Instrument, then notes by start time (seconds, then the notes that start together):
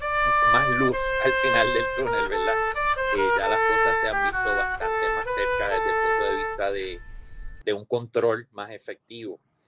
oboe
0.00 D5
0.92 C5
2.05 A#4
2.31 A4
2.74 D5
2.96 C5
3.17 A#4
3.41 A4
4.11 G4
4.32 F#4
4.80 A4
5.25 B4
5.70 A4